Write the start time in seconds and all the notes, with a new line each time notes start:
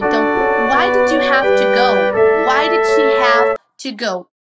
0.00 D4 F#4 A4 D5
0.38 C#4
0.72 B3 B4
1.08 C#5
1.39 G3 B4 D5 G5
2.13 A3 A4 E5
2.85 C#5